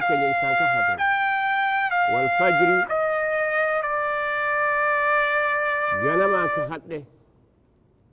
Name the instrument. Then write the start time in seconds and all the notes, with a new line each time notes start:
trumpet
0.00 F5
0.97 G5
1.90 F5
2.88 D#5
3.82 D5